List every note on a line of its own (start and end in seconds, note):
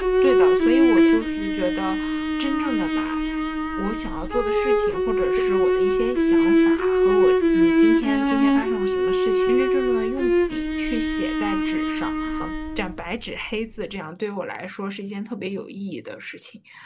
0.00 0.59 F#4
0.59 1.20 E4
1.20 4.29 D#4
4.30 4.92 G#4
4.93 6.15 F#4
6.15 6.77 E4
6.78 7.40 F#4
7.40 8.02 E4
8.02 8.62 C#4
8.62 10.17 F#4
10.18 10.49 F4
10.49 12.96 D#4